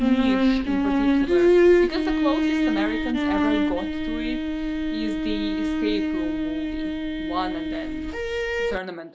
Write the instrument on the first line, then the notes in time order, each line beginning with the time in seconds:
viola
0.00 C4
0.65 C#4
1.27 F4
1.89 D#4
3.14 D4
3.75 D#4
8.12 A#4